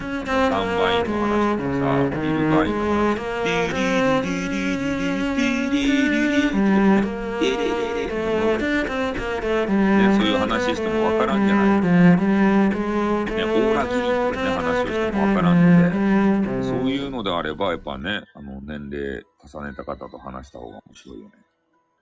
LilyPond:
\new Staff \with { instrumentName = "cello" } { \time 4/4 \tempo 4 = 113 cis'8 c'8 ais4 gis4 cis4 | dis4 gis4 ais4 c'4 | cis'2. d'4~ | d'16 g4 ais2 a8.~ |
a16 d'8 c'8 ais8 a8 g4 c'8 b16~ | b16 a4 g4 f8. g4 | gis4 a4 b4 c'8 b8 | a8 g8 f4 g4 c4 | }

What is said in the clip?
あの、ダンバインの話とかさ、ビルバインの話とか、ディリリリリリリ、ディリリリって言ってね、ディリリリ、なんか喉が痛い。ね、そういう話してもわからんじゃないですか。ね、オーラギリとかね、話をしてもわからんので、そういうのであれば、やっぱね、あの、年齢重ねた方と話した方が面白いよね。